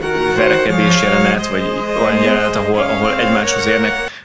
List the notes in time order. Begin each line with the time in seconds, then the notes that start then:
0.00 D#3 F#4 A#4 F#5
0.35 C5
0.67 F3 G#4 C#5 F5
1.02 F#3
1.37 G#3 C5 D#5
2.75 C#4 C#5 F5
3.05 C4
3.40 A#3 A#4 F#5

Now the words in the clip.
verekedés jelenet, vagy olyan mm. jelenet, ahol, ahol egymáshoz érnek,